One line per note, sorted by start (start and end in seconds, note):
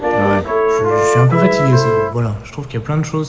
0.00 0.45 A#3
0.00 0.43 D4
0.00 0.21 F4
0.00 0.45 D5
0.21 0.42 G4
0.43 1.30 A3
0.43 0.84 E4
0.43 1.28 A4
0.43 0.88 C#5
0.84 1.26 F4
0.84 1.30 D5
1.28 1.73 G#3
1.28 2.16 E4
1.28 1.71 B4
1.28 1.71 E5
1.71 2.15 A3
1.71 2.16 A4
1.71 2.14 C5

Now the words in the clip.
Ouais. Je, suis un peu fatigué. Voilà, je trouve qu'il y a plein de choses.